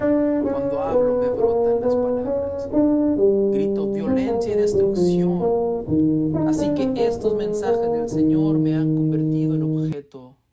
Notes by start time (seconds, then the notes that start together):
0.00 D4
0.44 C#4
0.91 B3
1.38 A#3
1.82 B3
2.24 C#4
2.72 D4
3.16 G3
4.05 C4
4.26 A#3
4.48 G#3
4.73 G3
4.95 F3
5.40 A#3
5.87 D#3
6.34 D#4
6.57 D4
6.77 C4
6.96 A#3
7.22 G#3
7.65 A#3
8.11 D#3